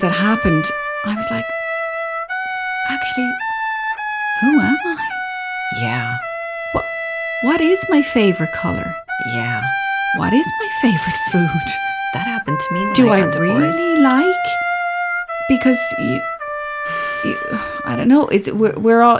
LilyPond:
\new Staff \with { instrumentName = "trumpet" } { \time 4/4 \tempo 4 = 106 d''2 e''2 | fis''2 a''4 gis''4 | fis''8 gis''16 a''16 fis''2 e''4~ | e''1 |
fis''4 g''4 a''2 | g''2 c''4 d''4 | e''4 f''2 e''4~ | e''4 d''2. | }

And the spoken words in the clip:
that happened, I was like, actually, who am I? Yeah. What what is my favorite color? Yeah. What is my favorite food? That happened to me when Do I I, got divorced. really like? Because you, you, I don't know. It, we're, we're all,